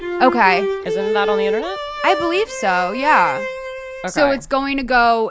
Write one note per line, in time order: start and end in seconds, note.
0.00 0.41 F4
0.42 0.83 G4
0.85 1.63 A4
1.63 2.45 D5
2.47 4.11 C5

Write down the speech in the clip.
Okay, Isn't that on the internet? I believe so. Yeah. Okay. So it's going to go.